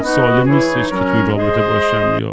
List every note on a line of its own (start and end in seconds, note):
0.00 0.46 B3
0.00 0.25 D#4
0.00 0.44 F#4
0.00 0.44 D#5
0.28 0.48 F#4
0.44 0.91 E3
0.44 0.70 E4
0.44 0.88 G#4
0.44 1.33 C#5
0.70 0.91 D#4
0.90 1.34 F#3
0.90 1.35 C#4
0.90 1.34 A#4
1.33 2.19 G#3
1.33 2.19 G#4
1.33 2.19 C5
1.33 2.19 D#5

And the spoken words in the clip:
سالم نیستش که تو این رابطه باشم یا